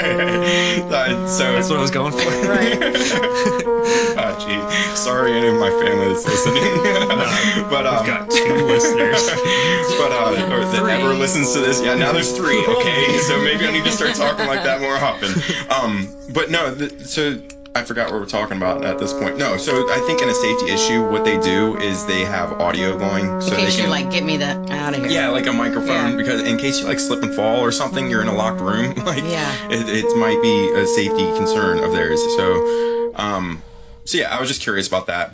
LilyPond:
\new Staff \with { instrumentName = "bassoon" } { \time 4/4 \tempo 4 = 58 f4 fis4 b,4 b8 ais8 | gis4 ais4 b4 gis4 | ais4 b4 fis4 b,4 | b4 gis4 cis'2~ |
cis'2 cis4 b4 | a4 gis4 fis2 | cis'2. fis4 | gis4 ais4 a4 ais4 | }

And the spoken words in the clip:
so That's what I was going for. Right. oh, geez. Sorry, any of my family that's listening. but um, We've got two listeners. but uh, or that Three. ever listens to this. Yeah, now there's three. Okay, so maybe I need to start talking like that more often. Um, but no, th- so. I forgot what we're talking about at this point. No, so I think in a safety issue, what they do is they have audio going, so in they case can you're like, get me the out of here. yeah, like a microphone Yeah. because in case you like slip and fall or something, you're in a locked room. Like, Yeah. it, it might be a safety concern of theirs. So, um, so yeah, I was just curious about that.